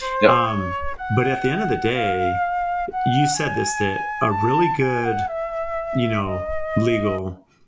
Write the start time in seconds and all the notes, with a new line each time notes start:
0.00 C5
0.47 C#5
0.97 F#5
1.93 F5
2.90 F#5
3.34 G#5
4.29 A5
4.80 G#5
5.04 F#5
5.27 E5
6.24 D#5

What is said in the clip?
yep. um, but at the end of the day you said this that a really good you know legal